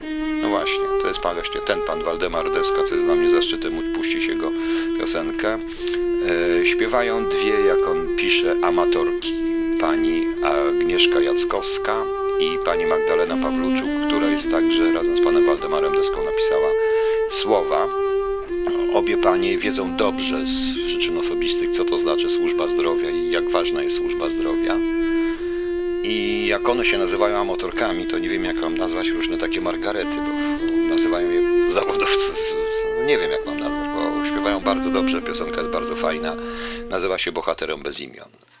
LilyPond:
\new Staff \with { instrumentName = "viola" } { \time 4/4 \tempo 4 = 52 dis'8 g'8 gis'4 g'8 f'8 e'4~ | e'4 f'4 g'4 f'4 | e'4 f'4 g'4 a'8 c'8 | d'8 e'8 f'8 g'8 a'4 g'4 |
f'4 c'4 f'2~ | f'4 e'4 f'2 | e'2 d'8 e'8 f'8 g'8 | a'4 d'4 c'8 ais4. | }